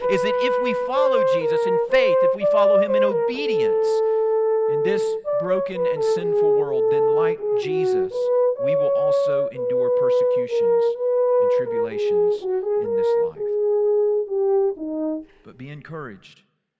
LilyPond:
\new Staff \with { instrumentName = "horn" } { \time 4/4 \tempo 4 = 126 b'2 c''4 ais'4 | c''4 d''4 c''8 ais'8 a'4~ | a'2. d''8 cis''8 | b'8 a'8 gis'4 a'4. gis'8 |
fis'4 b'4 cis''2 | b'2 ais'4 b'4~ | b'8 ais'8 gis'4 fis'8 gis'8 ais'4 | gis'2 g'4 dis'4 | }